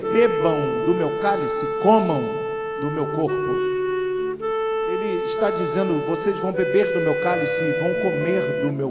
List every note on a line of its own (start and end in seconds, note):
0.00 3.25 A4
3.25 4.34 F#4
4.39 6.53 A4
6.53 8.71 B4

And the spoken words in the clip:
bebam do meu cálice, comam do meu corpo. Ele está dizendo: vocês vão beber do meu cálice e vão comer do meu